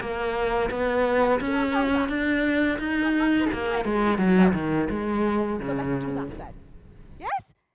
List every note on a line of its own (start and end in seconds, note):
0.00 0.70 A#3
0.70 1.40 B3
1.40 2.08 C#4
2.08 2.78 D4
2.78 3.48 D#4
3.52 3.84 A#3
3.84 4.18 G#3
4.18 4.53 F#3
4.53 4.88 D#3
4.90 5.59 G#3
5.59 6.29 C#3